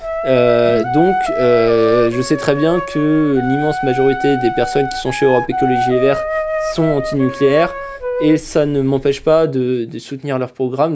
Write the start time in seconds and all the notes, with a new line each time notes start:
0.00 E5
0.83 F#5
1.26 E5
1.67 D5
2.11 C#5
3.34 F#5
5.04 G#5
5.49 F#5
5.90 D#5
6.75 E5
6.94 D#5
7.18 C#5
8.00 B4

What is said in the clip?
Donc, je sais très bien que l'immense majorité des personnes qui sont chez Europe Écologie Les Verts sont antinucléaires et ça ne m'empêche pas de, soutenir leur programme.